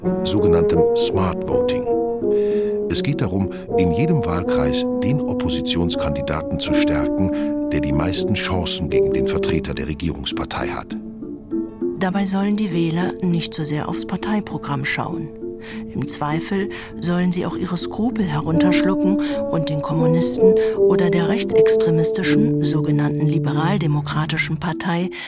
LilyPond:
\new Staff \with { instrumentName = "tuba" } { \time 4/4 \tempo 4 = 81 fis8 gis8 ais8 fis8 b8 ais8 gis4 | fis4 ais4 b2 | cis'4 d'2 fis4 | g4 a2.~ |
a1~ | a1~ | a4 d'4 cis'4 b8 a8 | g4 a4 d2 | }